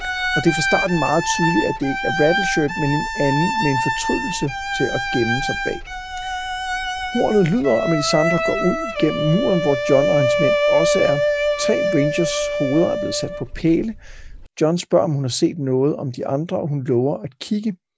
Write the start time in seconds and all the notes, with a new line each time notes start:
0.00 F#5
0.45 G5
0.88 A5
1.81 G5
2.68 A5
4.47 G5
5.86 F#5
7.63 E5
8.95 D5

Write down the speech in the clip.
og det er fra starten meget tydeligt, at det ikke er Rattleshirt, men en anden med en fortryllelse til at gemme sig bag. Hornet lyder, og Melisandre går ud gennem muren, hvor John og hans mænd også er. Tre Rangers hoveder er blevet sat på pæle. John spørger, om hun har set noget om de andre, og hun lover at kigge,